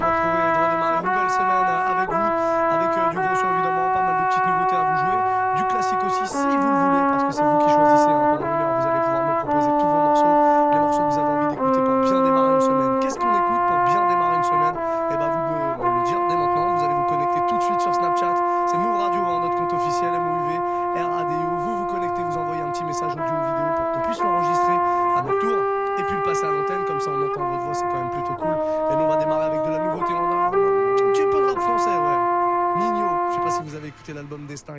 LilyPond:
\new Staff \with { instrumentName = "trombone" } { \time 4/4 \tempo 4 = 57 e'4 fis'4 e'4 fis'4~ | fis'2 cis'4 d'4 | e'4 d'2 c'4~ | c'8 f'4. e'4 f'4~ |
f'1~ | f'2 e'4 f'4 | g'2 f'4 dis'4~ | dis'8 f'8 g'4 f'2 | }